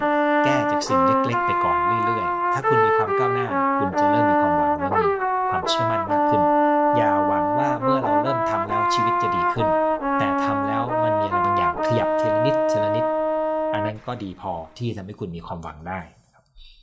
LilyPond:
\new Staff \with { instrumentName = "trombone" } { \time 4/4 \tempo 4 = 138 d'2 c'4 f'4~ | f'2 a'4 g'4 | cis'4 d'2 cis'16 a'16 g'8 | fis'4 e'4 d'2~ |
d'2 c'8 d'8 e'4 | f'2 dis'4 cis'4~ | cis'4 dis'4 f'4 dis'4~ | dis'1 | }